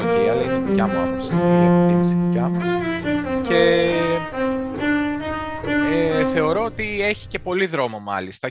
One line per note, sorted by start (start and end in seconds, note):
0.00 0.43 A#3
0.44 0.65 C4
0.65 0.86 G3
0.86 1.30 C4
1.30 2.60 F3
2.60 2.81 F4
2.81 3.03 E4
3.03 3.24 D4
3.24 3.44 C4
3.44 3.87 A#3
3.90 4.32 D#4
4.32 4.75 C4
4.80 5.20 D4
5.20 5.63 D#4
5.66 6.09 D4
6.09 6.53 C4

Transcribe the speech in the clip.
Okay, αλλά είναι δικιά μου άποψη, η αποτίμηση δικιά μου. Και ε, θεωρώ ότι έχει και πολύ δρόμο μάλιστα.